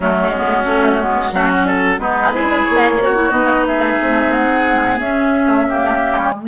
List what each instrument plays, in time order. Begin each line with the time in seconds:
0.00 bassoon F#3, clarinet A3, oboe C#4, flute F#4
0.30 bassoon G#3, clarinet B3
0.64 bassoon A3, clarinet C#4
0.99 bassoon G#3, clarinet B3
1.31 bassoon F#3, clarinet C#4, oboe F#4
1.66 oboe A4
1.98 bassoon G#3, clarinet B3, oboe D#4, flute B4
2.32 clarinet E4, oboe G#4
2.65 bassoon A#3, flute C#5
3.01 clarinet F#4, oboe F#4
3.15 clarinet E4
3.30 bassoon B3, clarinet D#4, flute D#5
3.66 oboe G#4, flute E5
4.01 bassoon C4
4.32 flute F#5
4.99 bassoon C#4, clarinet C#4, flute E5
5.68 clarinet A#3, oboe G4
6.16 flute C#5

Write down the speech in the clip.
a pedra de cada um dos chakras. Além das pedras, você não vai precisar de nada mais, só um lugar calmo